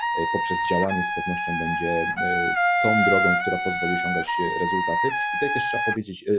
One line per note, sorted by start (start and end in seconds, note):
0.00 0.85 A#5
0.88 2.15 G#5
2.16 2.55 F#5
2.55 3.40 F5
3.40 4.24 F#5
4.27 5.10 A#5
5.10 5.94 G#5